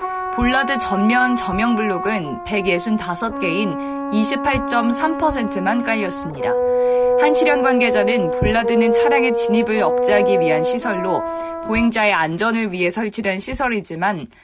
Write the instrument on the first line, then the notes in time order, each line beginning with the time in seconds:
trombone
0.00 F#4
2.22 F4
3.28 C#4
6.34 B3
8.60 A#3
9.70 B3
10.80 E4